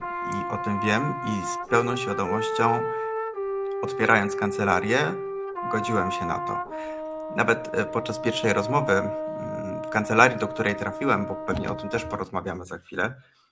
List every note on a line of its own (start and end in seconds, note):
0.01 1.67 F4
1.68 2.23 G4
2.24 3.33 A4
3.33 5.55 G4
5.55 6.66 F4
6.69 12.22 D#4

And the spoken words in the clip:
i o tym wiem i z pełną świadomością otwierając kancelarię, godziłem się na to. Nawet e, podczas pierwszej rozmowy mm, w kancelarii, do której trafiłem, bo pewnie o tym też porozmawiamy za chwilę,